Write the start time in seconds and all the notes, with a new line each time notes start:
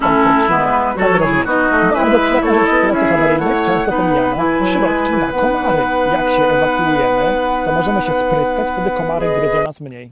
0.00 A3 C#4 E4 A4
0.48 G#3 B3 B4
0.95 F#3 F#4 A4 C#5
1.20 E4 G#4
1.44 B3 D#4 F#4 D#5
1.70 A3
1.93 G#3 E4 B4 E5
2.41 A3 A4 C#5
2.65 B3 D#5
2.90 C#4 G#4 E5
3.14 B3
3.37 A3 C#5 F#5
3.87 B3 D#4 B4
4.36 E3 E4 G#5
4.59 F#3
4.84 G#3
5.10 E3
5.30 B3 D#4 F#5
9.18 G#4 D#5